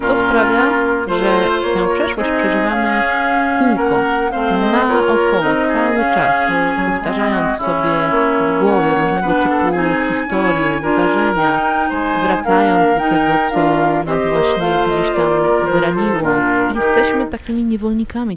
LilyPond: <<
  \new Staff \with { instrumentName = "flute" } { \time 4/4 \tempo 4 = 111 ais'2 c''4 cis''4 | dis''4 f''2 fis''4 | f''8 dis''8 cis''4 dis''4 f''4 | gis''4 dis''4 cis''2 |
fis''2 gis''2~ | gis''4 g''4 gis''4 f''4 | g''4 f''4 dis''4 f''8 dis''8 | d''4 c''4 ais'2 | }
  \new Staff \with { instrumentName = "oboe" } { \time 4/4 f'2 c''4. ais'8 | gis'2. ais'4 | c''4 ais'4. gis'4.~ | gis'4. fis'8 e'2 |
cis''4 b'8 a'8 gis'4 cis''4 | ais'2 c''4 ais'4~ | ais'2 c''2~ | c''8 ais'4 a'8 f'4 g'4 | }
  \new Staff \with { instrumentName = "clarinet" } { \time 4/4 cis'2 f'2 | dis'4 cis'2. | c'4 f'4 dis'4 cis'4~ | cis'4 c'4 cis'2~ |
cis'4 d'4 dis'4 e'4 | f'4 dis'2 d'4 | dis'4 f'4 g'4 f'4~ | f'4.~ f'16 dis'16 d'4 dis'4 | }
  \new Staff \with { instrumentName = "bassoon" } { \time 4/4 ais,4 ais4 a4 ais4 | c'4 cis'2 ais4 | a4 ais4 c'4 cis'4 | f8 fis8 gis4 cis4 ais4~ |
ais4 b4 c'4 cis'4 | d'4 dis'4 gis4 ais4 | dis'4 d'4 c'8 ais8 a4 | ais4 f4 ais,4 dis4 | }
>>